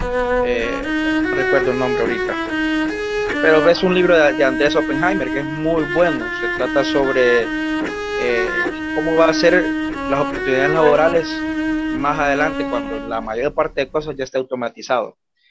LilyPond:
\new Staff \with { instrumentName = "cello" } { \time 4/4 \tempo 4 = 145 b4. cis'8 dis'4 fis'4 | gis'4 fis'8 e'8 dis'4 gis'4 | d'4 dis'2.~ | dis'2 f'8 dis'8 f'4 |
dis'4 f'4 dis'4 gis'4 | fis'8 f'8 dis'2. | cis'4 fis'4 b8 cis'8 dis'4~ | dis'4 cis'2. | }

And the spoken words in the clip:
eh, no recuerdo el nombre ahorita, pero es un libro de, Andrés Oppenheimer que es muy bueno. Se trata sobre eh, cómo va a ser las oportunidades laborales más adelante cuando la mayor parte de cosas ya esté automatizado.